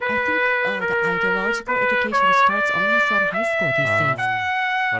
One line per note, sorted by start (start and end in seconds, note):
0.00 0.80 B4
0.80 1.63 A#4
1.67 2.08 B4
2.11 2.48 C#5
2.48 3.32 D5
3.33 4.16 E5
4.17 4.99 F#5